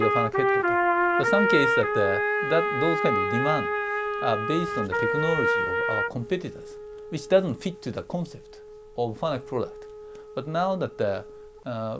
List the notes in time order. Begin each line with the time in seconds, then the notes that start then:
0.00 G#4
0.33 G4
0.63 F4
1.22 A#4
1.82 G#4
4.91 A#4
6.12 G#4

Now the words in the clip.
the Fanuc headquarters. But some cases that the, that those kind of demand are based on the technology of our competitors, which doesn't fit to the concept of Fanuc product. But now that the, uh,